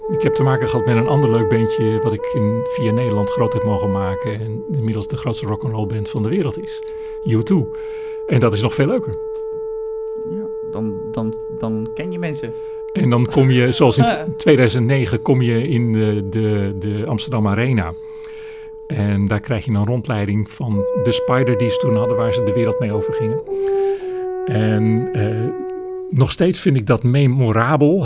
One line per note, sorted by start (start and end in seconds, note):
0.00 2.18 A4
2.18 4.36 B4
4.36 20.73 A4
20.73 22.90 B4
22.90 23.44 A4
23.46 23.99 G4
23.99 26.17 F#4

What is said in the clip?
Ik heb te maken gehad met een ander leuk bandje wat ik in, via Nederland groot heb mogen maken. En inmiddels de grootste rock'n'roll band van de wereld is. U2. En dat is nog veel leuker. Ja, dan, dan, dan ken je mensen. En dan kom je, zoals in t- 2009, kom je in de, de, de Amsterdam Arena. En daar krijg je een rondleiding van de Spider die ze toen hadden, waar ze de wereld mee over gingen. En eh, nog steeds vind ik dat memorabel.